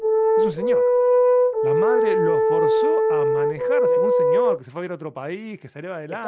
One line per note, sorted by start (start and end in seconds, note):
0.00 0.51 A4
0.56 1.53 B4
1.53 3.56 A4
3.57 4.59 B4